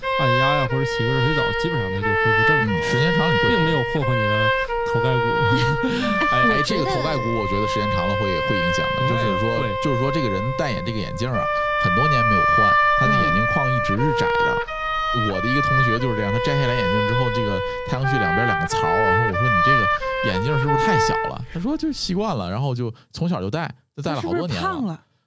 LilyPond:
\new Staff \with { instrumentName = "oboe" } { \time 4/4 \tempo 4 = 90 c''4 ais'2 a'4 | ais'2 c''4 ais'4~ | ais'4 d''4 c''2~ | c''1~ |
c''4 d''2.~ | d''4 ais'4 dis''4 d''4 | b'2. g'4 | a'4 d''4 c''8 ais'8 a'4 | }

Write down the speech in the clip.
按压呀，或者洗个热水澡，基本上它就恢复正常。时间长了并没有霍霍你的头盖骨，哎 哎，这个头盖骨，我觉得时间长了会会影响的。就是说，就是说，这个人戴眼这个眼镜啊，很多年没有换，他的嗯眼镜框一直是窄的。我的一个同学就是这样，他摘下来眼镜之后，这个太阳穴两边两个槽，然后我说你这个眼镜是不是太小了？他说就习惯了，然后就从小就戴，就戴了是不是好多年胖了？